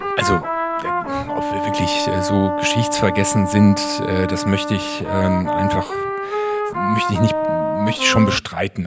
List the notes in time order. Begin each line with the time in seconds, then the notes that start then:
0.00 G4
0.19 F4
0.43 E4
0.84 F4
1.05 C#4
1.26 D4
5.04 D#4
5.44 D4
5.89 G4
6.30 G#4
6.73 F4
7.14 D#4
7.97 C4